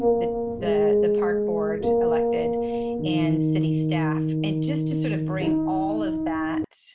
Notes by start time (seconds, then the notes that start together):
0.00 A#3
0.61 G#3
1.82 A#3
2.99 D#3
5.42 D#4